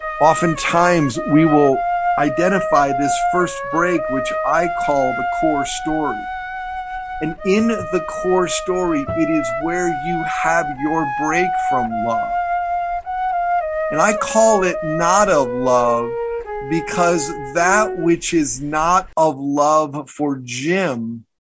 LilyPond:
\new Staff \with { instrumentName = "flute" } { \time 4/4 \tempo 4 = 106 dis''4 cis''4 dis''4 f''4 | dis''4 f''4 cis''4 dis''4 | f''2 fis''2~ | fis''4 dis''2. |
e''4 fis''2 gis''4 | fis''4 f''2 fis''8 f''8 | dis''4 cis''4 dis''4 b'4 | ais'4 gis'2 fis'4 | }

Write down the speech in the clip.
oftentimes we will identify this first break, which I call the core story. And in the core story, it is where you have your break from love. And I call it not of love because that which is not of love for Jim